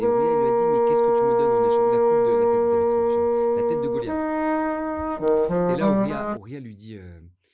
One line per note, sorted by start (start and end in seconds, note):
0.00 4.04 A#3
4.05 5.19 D#4
5.19 5.48 D#3
5.48 5.77 F3
5.79 6.07 G3
6.07 6.36 G#3